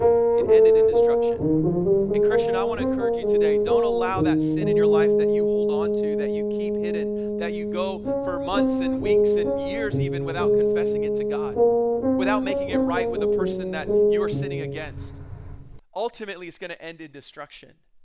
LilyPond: \new Staff \with { instrumentName = "tuba" } { \time 4/4 \tempo 4 = 130 ais4 a4 ais4 dis8 f8 | g8 gis8 ais4 c'8 ais8 gis4 | ais4 dis4 gis2~ | gis1~ |
gis4. cis'4 c'4 gis8~ | gis8 cis'4 cis4 gis4.~ | gis4 ais4 c'4 cis'8 c'8 | ais8 gis8 fis4 gis4 cis4 | }